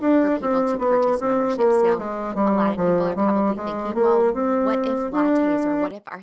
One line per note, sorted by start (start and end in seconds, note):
0.00 0.39 D4
0.41 0.78 C4
0.78 1.17 B3
1.20 1.57 C4
1.57 1.96 A#3
1.98 2.34 G#3
2.34 2.74 G3
2.76 3.15 F3
3.15 3.55 G3
3.56 3.94 G#3
3.94 4.33 A#3
4.33 5.11 C4
5.11 5.90 D4